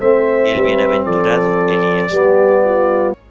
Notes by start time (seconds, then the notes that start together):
0.00 A3 C4 C5 E5
0.54 G3 B4
1.04 F3 A4 D5
2.09 G3 B3 G4
2.64 F4